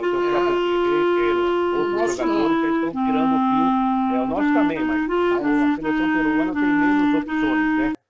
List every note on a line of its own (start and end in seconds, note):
0.00 2.17 F4
2.19 2.91 E4
2.92 4.35 C4
4.35 4.72 D4
4.73 5.07 D#4
5.07 5.41 F4
5.41 5.77 D4
5.81 6.52 D#4
6.52 7.24 D4
7.25 7.95 D#4